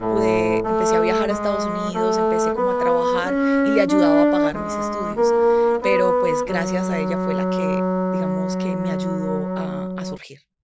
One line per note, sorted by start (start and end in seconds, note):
0.00 0.63 A2
0.63 1.27 A3
1.27 1.91 G#3
1.93 2.55 A3
2.55 3.19 B3
3.24 3.87 C#4
3.87 4.52 D4
4.53 5.15 G#3
5.15 5.80 A#3
5.81 6.45 B3
6.47 10.17 F#3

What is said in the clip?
pude, empecé a viajar a Estados Unidos, empecé como a trabajar y le ayudaba a pagar mis estudios. Pero pues gracias a ella fue la que, digamos, que me ayudó a, a surgir.